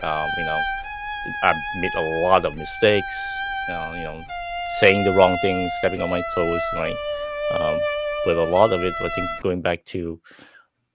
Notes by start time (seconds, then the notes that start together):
0.00 G5
0.83 G#5
2.57 G5
4.28 F5
5.98 E5
6.83 D5
8.54 E5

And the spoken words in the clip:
Um you know i made a lot of mistakes you know you know saying the wrong things stepping on my toes right? Um but a lot of it i think going back to